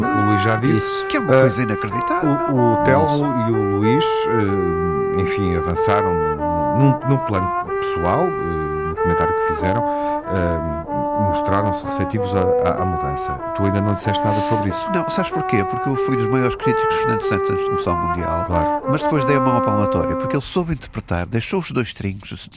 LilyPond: \new Staff \with { instrumentName = "trombone" } { \time 4/4 \tempo 4 = 94 fis'4 g'2 f'8 e'8 | d'4 e'8 g'8 a'4 g'4~ | g'4 a'4 d'4 e'8 f'8 | g'2 a'4 d'4 |
e'4 d'4. cis'8 b4 | fis'4 e'4 d'4 e'4 | fis'4 g'4 a'4 g'4 | f'8 e'8 d'8 c'16 d'16 c'2 | }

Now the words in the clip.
o Luís já disse. Que é uma uh, coisa inacreditável. O, o Telmo e o Luís, uh, enfim, avançaram num no plano pessoal, eh, no comentário que fizeram, eh, mostraram-se receptivos à, à, mudança. Tu ainda não disseste nada sobre isso. Não, sabes porquê? Porque eu fui dos maiores críticos de Fernando Santos antes de começar o Mundial, claro. mas depois dei a mão à palmatória, porque ele soube interpretar, deixou os dois trincos,